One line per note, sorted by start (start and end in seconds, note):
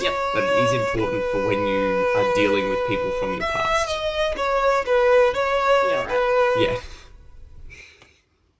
0.00 0.97 C#5
0.99 3.39 B4
3.39 3.86 E5
3.86 4.35 D#5
4.36 4.85 C#5
4.85 5.34 B4
5.34 6.06 C#5
6.09 6.81 B4